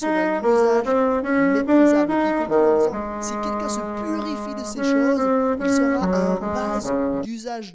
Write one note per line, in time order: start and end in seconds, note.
0.01 0.42 D#4
0.42 0.83 A#3
0.85 1.22 C4
1.22 1.64 C#4
1.66 2.08 D4
2.08 2.48 D#4
2.48 2.90 D#3
2.92 4.75 G#3
4.75 5.16 C#4
5.16 5.57 C4
5.58 5.99 C#4
6.00 6.40 F#3
6.40 6.81 G#3
6.82 7.24 C#3